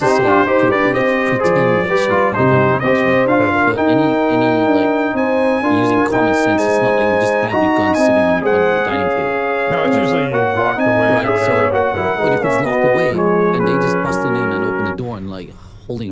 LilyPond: <<
  \new Staff \with { instrumentName = "trumpet" } { \time 4/4 \tempo 4 = 128 c''4. d''8 dis''4 d''4~ | d''4 c''4 dis''4 f''4 | g''2. gis''4~ | gis''4 g''4 gis''2 |
ais''4 gis''4 fis''4 f''4~ | f''2 fis''4 gis''4 | e''4 fis''4. e''8 dis''4 | cis''4 b'4 ais'2 | }
  \new Staff \with { instrumentName = "horn" } { \time 4/4 g'4 c''8 b'8 c''2 | b'4 g'4 c''4. ais'8~ | ais'2. c''4 | ais'2 c''2 |
dis''2 c''4 cis''4~ | cis''2. dis''4 | cis''4. ais'8 b'8 cis''8 fis'4 | gis'2 fis'2 | }
  \new Staff \with { instrumentName = "trombone" } { \time 4/4 dis'8 f'8 g'2 gis'4 | g'8 f'8 dis'4 g'4 f'4 | dis'1 | f'4 dis'2. |
fis'4 dis'4 gis'2~ | gis'2 fis'8 f'8 dis'4 | gis'4 fis'8 e'8 dis'8 cis'8 b4 | gis4 cis'2. | }
  \new Staff \with { instrumentName = "tuba" } { \time 4/4 c'8 d'8 dis'8 d'8 c'4 f4 | g4 c4 c'4 d'4 | dis'2 d'4 c'4 | d'4 dis'4 gis2 |
dis'4 c'4 gis4 cis'4~ | cis'4 c'4 ais4 c'4 | cis'8 b8 ais8 fis8 gis8 ais8 b4 | f2 fis2 | }
>>